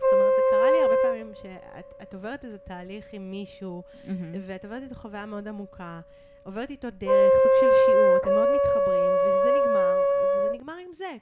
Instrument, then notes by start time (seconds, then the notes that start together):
horn
0.00 C5
1.18 C#5
7.05 C5
8.24 C#5